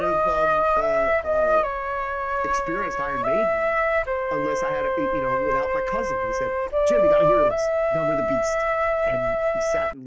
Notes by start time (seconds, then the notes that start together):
0.00 D#5
0.81 E5
1.23 D#5
1.63 C#5
3.23 E5
4.05 C5
6.71 D5
7.50 E5